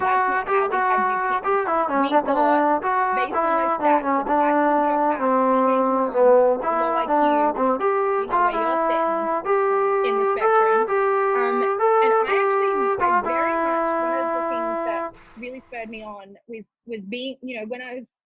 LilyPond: \new Staff \with { instrumentName = "trombone" } { \time 4/4 \tempo 4 = 127 fis'4 g'8 fis'4. g'8 e'8 | cis'8 d'16 cis'16 d'4 fis'4 e'4 | d'8 cis'8 d'2 c'4~ | c'4 b4 e'4 d'4 |
c'8 g'4 f'8 e'2 | g'2 a'4 g'4~ | g'4 a'4 g'4. f'8 | e'1 | }